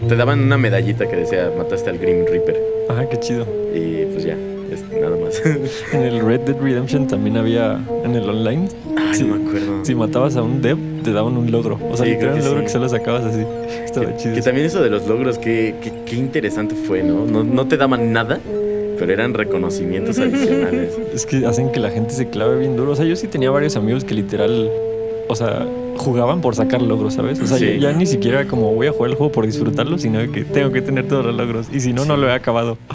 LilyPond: \new Staff \with { instrumentName = "tuba" } { \time 4/4 \tempo 4 = 61 ais,4 ais4 a4 ais8 gis8 | g4 a4 ais4 c'4 | ais4 dis'4 dis2 | ais1~ |
ais8. dis'8 d'8 c'8 ais8 gis4 g16~ | g8. a4 ais4 a4 g16~ | g8. a4~ a16 b4 c'4 | f8 g8 a4 d4 g4 | }